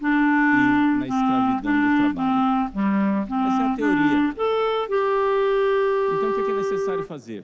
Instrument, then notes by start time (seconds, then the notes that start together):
clarinet
0.00 D4
1.06 C4
1.62 D4
2.14 C4
2.72 G3
3.27 C4
3.78 D4
4.36 A4
4.88 G4